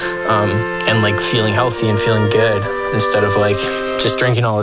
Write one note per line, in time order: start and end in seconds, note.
0.00 1.72 F3
0.00 2.61 F4
0.00 1.71 A4
0.00 1.73 C5
1.71 2.61 A#3
1.71 2.58 A#4
1.71 3.47 D5
2.61 3.48 B3
2.61 4.34 G4
2.61 3.49 D5
3.48 4.34 C4
3.48 4.34 C5
3.48 4.34 D#5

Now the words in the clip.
um, and like feeling healthy and feeling good instead of like just drinking all the